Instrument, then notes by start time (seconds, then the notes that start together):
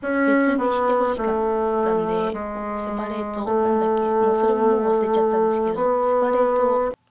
bassoon
0.02 C#4
0.58 B3
1.17 A3
2.33 G#3
3.45 A3
5.75 B3